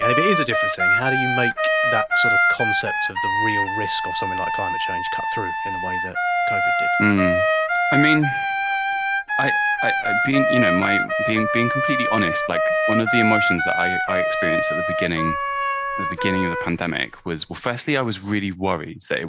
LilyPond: \new Staff \with { instrumentName = "trumpet" } { \time 4/4 \tempo 4 = 115 d''4 dis''8 f''8 g''4 dis''4 | f''4 g''8 gis''8 ais''4 a''4~ | a''2.~ a''8. f''16~ | f''4.~ f''16 dis''4 f''4 g''16~ |
g''4.~ g''16 gis''4 g''8 f''8 dis''16~ | dis''8. f''8 dis''8 d''2~ d''16 | dis''4 f''4 fis''4 dis''4~ | dis''4 cis''2 b'4 | }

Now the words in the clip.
And if it is a different thing, how do you make that sort of concept of the real risk of something like climate change cut through in the way that COVID did? Mm. I mean, I I, I, being you know my being being completely honest like one of the emotions that i i experienced at the beginning at the beginning of the pandemic was well firstly i was really worried that it